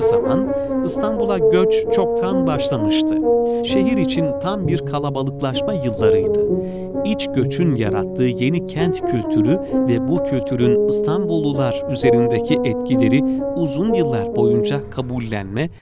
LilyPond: \new Staff \with { instrumentName = "tuba" } { \time 4/4 \tempo 4 = 130 ais8 c'8 cis'8 c'8 cis'8 ais8 a4 | ais4 c'8 cis'8 dis'4 ais4 | c'4 cis'4 cis2 | cis'4 a8 gis8 fis4 cis'4 |
cis4 fis2 fis'8 f'8 | dis'8 cis'8 c'4 cis'4 gis4~ | gis4 cis'4 ais4 b4 | c'4 cis'4 ais4 gis4 | }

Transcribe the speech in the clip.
zaman İstanbul'a göç çoktan başlamıştı. Şehir için tam bir kalabalıklaşma yıllarıydı. İç göçün yarattığı yeni kent kültürü ve bu kültürün İstanbullular üzerindeki etkileri uzun yıllar boyunca kabullenme,